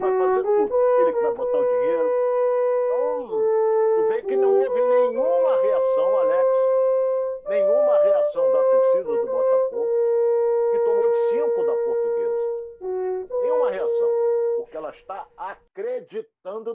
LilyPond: \new Staff \with { instrumentName = "horn" } { \time 4/4 \tempo 4 = 131 fis'4 gis'8 b'4 ais'8 b'4~ | b'2.~ b'16 a'8.~ | a'4~ a'16 g'4 b'4 c''8.~ | c''1~ |
c''16 d''2 c''4. ais'16~ | ais'16 c''4 ais'2~ ais'8.~ | ais'1 | fis'4 b'4 ais'2 | }